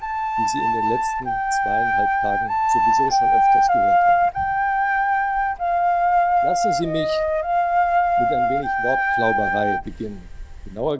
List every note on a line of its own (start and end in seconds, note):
0.00 1.24 A5
1.24 2.47 G5
2.47 3.09 A5
3.10 3.68 G5
3.68 4.30 F5
4.33 5.56 G5
5.58 6.82 F5
6.82 7.42 D#5
7.42 8.62 F5
8.62 9.85 G5